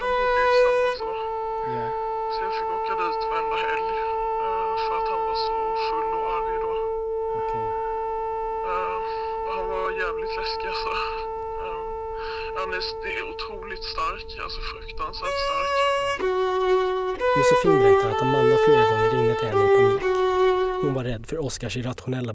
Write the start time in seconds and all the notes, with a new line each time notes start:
0.00 B4
0.98 A4
15.24 C#5
16.20 F#4
17.19 B4
17.64 G4
18.10 A4
19.51 G4
20.01 F#4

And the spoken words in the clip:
de bodde ju tillsammans då. Ja. Så jag fick åka dit varenda helg. eh, för att han var så full och arg då. Okej. Eh, och han var jävligt läskig alltså. Eh, han är, otroligt stark, alltså fruktansvärt stark. Josefin berättar att Amanda flera gånger ringde till henne i panik. Hon var rädd för Oskars irrationella